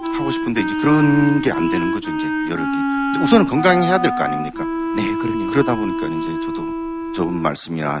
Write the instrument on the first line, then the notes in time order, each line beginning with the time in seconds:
clarinet
0.00 E4
0.53 D#4
1.50 E4
2.00 D#4
2.52 C#4
3.51 B3
4.53 E4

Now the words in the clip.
하고 싶은데 이제 그런 게안 되는 거죠 이제 여력이. 우선은 건강해야 될거 아닙니까? 네, 그럼요. 그러다 보니까 이제 저도 좋은 말씀이나